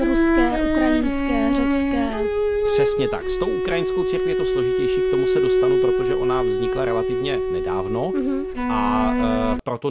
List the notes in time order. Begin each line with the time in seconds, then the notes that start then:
0.00 E4
0.51 D#4
1.02 C#4
2.11 G#4
3.21 F#4
8.54 B3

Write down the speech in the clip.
ruské, ukrajinské, řecké. Přesně tak. S tou ukrajinskou církví je to složitější, k tomu se dostanu, protože ona vznikla relativně nedávno mm-hmm. a e, proto